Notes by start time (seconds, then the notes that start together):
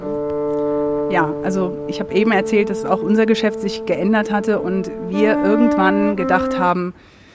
0.00 D3
2.05 A3
5.12 D4
6.16 C4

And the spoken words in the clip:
Mhm. Ja, also ich habe eben erzählt, dass auch unser Geschäft sich geändert hatte und wir irgendwann gedacht haben,